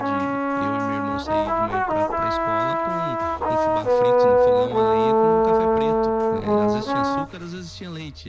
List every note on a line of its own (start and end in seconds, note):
0.00 1.26 C#4
1.26 1.47 D#4
1.47 1.69 E4
1.71 1.88 F#4
1.88 2.10 D#4
2.11 3.39 E4
3.44 3.84 D#4
3.84 4.70 B3
4.71 6.42 A3
6.43 6.85 G#3
6.85 7.27 C#4